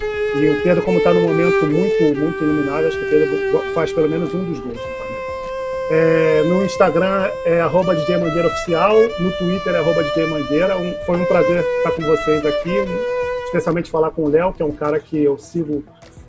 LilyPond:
\new Staff \with { instrumentName = "violin" } { \time 4/4 \tempo 4 = 140 gis'2 a'4 g'4 | a'4 g'2.~ | g'2. c''4~ | c''1~ |
c''2~ c''16 d''4 e''8.~ | e''16 d''8 cis''8 d''2~ d''8.~ | d''2 c''4 b'4 | e''4 d''8 c''8 b'2 | }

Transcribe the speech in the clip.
E o Pedro, como está no momento muito, muito iluminado, acho que o Pedro faz pelo menos um dos gols do Flamengo. É, no Instagram é arroba DJ Mangueira Oficial, no Twitter é arroba DJ Mangueira. Um, foi um prazer estar com vocês aqui, um, especialmente falar com o Léo, que é um cara que eu sigo